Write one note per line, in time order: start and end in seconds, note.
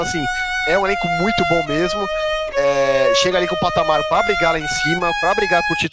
0.00 0.83 F#5
0.84 1.66 F5
1.66 2.50 D#5
2.52 3.31 C#5
3.31 4.14 D#5
4.14 4.56 F5
4.60 5.00 F#5
5.00 5.83 G#5